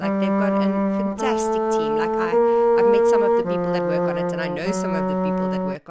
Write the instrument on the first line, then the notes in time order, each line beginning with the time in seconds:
bassoon
0.00 G3
1.17 A3
2.30 A#3
3.43 F3
4.64 F#3